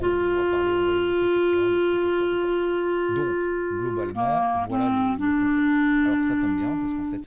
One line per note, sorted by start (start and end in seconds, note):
0.00 4.14 F4
4.14 4.66 A#3
4.69 5.17 C4
5.17 7.24 D4